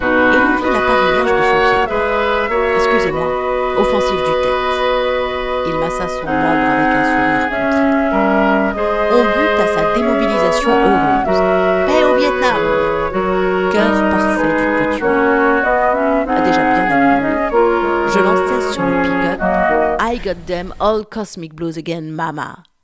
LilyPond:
<<
  \new Staff \with { instrumentName = "flute" } { \time 4/4 \tempo 4 = 96 b'4 dis''4 fis''4 e''4~ | e''4 dis''2.~ | dis''2 fis''2 | e''2 dis''2 |
e''4 fis''4 e''4 dis''8 cis''8~ | cis''2 dis''4 b'4 | cis''4 dis''8 e''8 fis''4 f''8 dis''8 | cis''2. dis''4 | }
  \new Staff \with { instrumentName = "oboe" } { \time 4/4 fis'4 b'4 cis''4 b'4 | cis''4 b'2.~ | b'2 gis'2~ | gis'4 ais'4 c''2 |
cis''2 ais'4 b'4~ | b'4 ais'2 gis'4 | fis'2 gis'2 | ais'2 gis'4 fis'4 | }
  \new Staff \with { instrumentName = "clarinet" } { \time 4/4 dis'4 fis'2 gis'4 | fis'1~ | fis'2 dis'2 | cis'2 gis'2~ |
gis'4 cis'4 fis'2 | gis'4 fis'4 dis'2 | cis'4 b8 cis'8 dis'4 cis'8 dis'16 cis'16 | f'4 fis'4 cis'4 ais4 | }
  \new Staff \with { instrumentName = "bassoon" } { \time 4/4 b,4 b4 ais4 gis4 | ais4 b2.~ | b2 c'2 | cis'4 g4 gis2 |
cis'8 b8 ais8 gis8 fis4 b4 | e4 fis4 g4 gis4 | ais4 b4 c'4 cis'4 | ais8 gis8 fis8 gis8 f4 fis8 dis8 | }
>>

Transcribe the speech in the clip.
et l'on vit l'appareillage de son pied droit. Excusez-moi, offensif du tête. Il massa son membre avec un sourire contrit. On but à sa démobilisation heureuse. Paix au Vietnam Cœur parfait du quatuor. Déjà bien allumé, je lançai sur le pick-up I Got Them All Cosmic Blues Again, Mama,